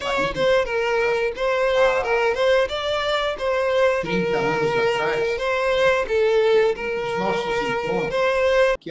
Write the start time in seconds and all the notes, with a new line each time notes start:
0.00 C#5
0.35 C5
0.65 A#4
1.36 C5
2.03 A#4
2.34 C5
2.68 D5
3.38 C5
4.04 A#4
5.38 C5
6.07 A4
6.75 A#4
8.10 C5